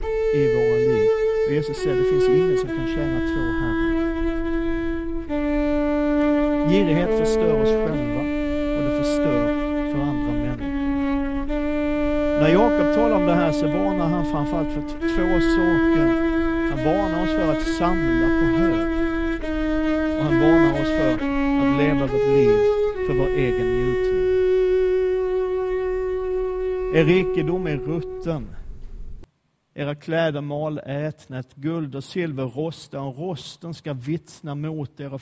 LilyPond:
\new Staff \with { instrumentName = "viola" } { \time 4/4 \tempo 4 = 68 a'2 fis'4 e'4~ | e'2 d'2 | a4 d'2. | cis'4 d'2.~ |
d'4 e'2 dis'4 | e'2 dis'4 e'8 dis'8 | cis'4 gis'4 fis'2~ | fis'1 | }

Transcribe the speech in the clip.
i våra liv. Och Jesus säger det finns ingen som kan tjäna två herrar. Girighet förstör oss själva och det förstör för andra människor. När Jakob talar om det här så varnar han framförallt för två saker. Han varnar oss för att samla på hög. Och han varnar oss för att leva vårt liv för vår egen njutning. Er rikedom är rutten. era kläder malätna, ett guld och silver rosta, och rosten ska vittna mot er och